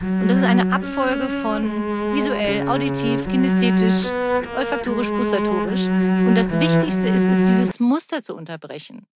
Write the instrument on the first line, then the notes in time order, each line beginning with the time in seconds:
cello
0.01 F#3
0.82 C#4
1.63 G#3
2.46 C#3
3.25 F#3
4.02 B3
4.44 A#3
4.87 G#3
5.68 F#3
6.49 E3
6.86 F#3